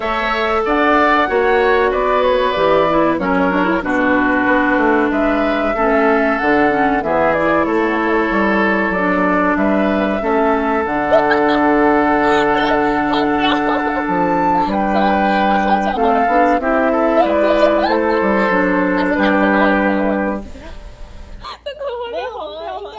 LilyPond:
<<
  \new Staff \with { instrumentName = "flute" } { \time 4/4 \tempo 4 = 94 e''4 fis''2 d''8 cis''8 | d''4 cis''4 b'2 | e''2 fis''4 e''8 d''8 | cis''2 d''4 e''4~ |
e''4 fis''2.~ | fis''2 a''4 g''4~ | g''4 f''4 e''4 d''4 | c''2 b'2 | }
  \new Staff \with { instrumentName = "oboe" } { \time 4/4 cis''4 d''4 cis''4 b'4~ | b'4 ais'4 fis'2 | b'4 a'2 gis'4 | a'2. b'4 |
a'1~ | a'2. b'4~ | b'4 a'4 g'8 a'8 b'4 | a'2 g'2 | }
  \new Staff \with { instrumentName = "clarinet" } { \time 4/4 a'2 fis'2 | g'8 e'8 cis'8 d'16 e'16 d'2~ | d'4 cis'4 d'8 cis'8 b8 e'8~ | e'2 d'2 |
cis'4 d'2.~ | d'1~ | d'4 c'8 d'8 e'2~ | e'4 d'2. | }
  \new Staff \with { instrumentName = "bassoon" } { \time 4/4 a4 d'4 ais4 b4 | e4 fis4 b,4 b8 a8 | gis4 a4 d4 e4 | a4 g4 fis4 g4 |
a4 d2.~ | d2 f4 g4~ | g4 a8 b8 c'4 gis4 | a8 g8 fis4 g2 | }
>>